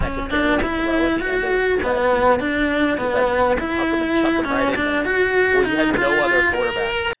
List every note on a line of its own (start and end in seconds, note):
0.00 0.30 C#4
0.30 0.60 D4
0.62 1.19 E4
1.19 1.79 F#4
1.82 2.39 B3
2.39 2.97 D4
2.97 3.57 B3
3.59 4.44 E4
4.44 4.74 C#4
4.75 5.05 D4
5.05 5.64 F#4
5.64 5.94 D#4
5.97 6.53 F4
6.53 7.13 A#4